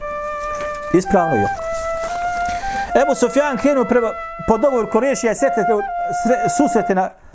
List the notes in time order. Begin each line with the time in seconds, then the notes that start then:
0.00 D5
1.04 G5
1.56 E5
2.08 F5
2.60 G5
2.89 F5
3.14 E5
5.37 F5
5.77 G5
5.87 F5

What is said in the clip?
Ispravno je Ebu Sufjan krenuo prema, po dogovoru je sretete, susrete na,